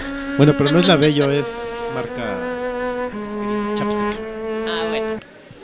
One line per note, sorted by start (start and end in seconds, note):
0.00 1.03 C#4
1.03 2.07 A#3
2.07 3.10 B3
3.12 4.15 G#3
4.15 5.18 A3